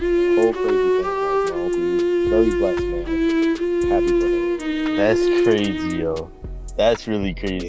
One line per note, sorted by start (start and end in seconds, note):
0.00 0.51 F4
0.54 1.03 F#4
1.03 1.52 G4
1.52 3.04 F4
3.06 3.57 E4
3.58 4.59 F4
4.59 5.07 D#4
5.07 5.58 F4
5.59 6.10 D#4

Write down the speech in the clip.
whole crazy thing. Like my uncle, he's very blessed, man. Happy for him. That's crazy, yo. That's really crazy.